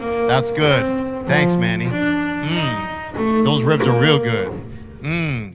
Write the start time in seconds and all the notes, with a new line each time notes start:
0.00 A#3
0.67 C4
1.27 F3
1.91 D4
2.51 D#4
3.17 A3
3.82 A#3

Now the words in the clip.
That's good. Thanks, Manny. Mmm. Those ribs are real good. Mmm.